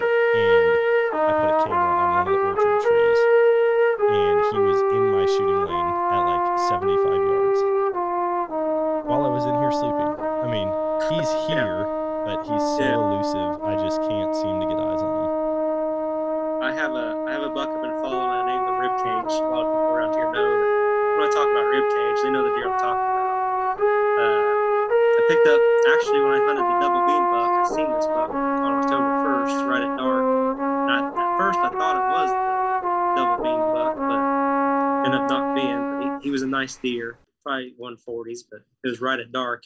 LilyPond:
\new Staff \with { instrumentName = "trombone" } { \time 4/4 \tempo 4 = 53 ais'4 dis'8 f'8 g'16 gis'16 ais'4 gis'8 | g'4 f'4 g'4 f'8 dis'8 | d'4 dis'2 d'4 | dis'1 |
fis'4 dis'4 gis'2 | fis'4 gis'4 ais'4 gis'8 f'8~ | f'8 dis'8 cis'4. c'8 cis'8 f'8 | fis'4 f'8 dis'8 cis'2 | }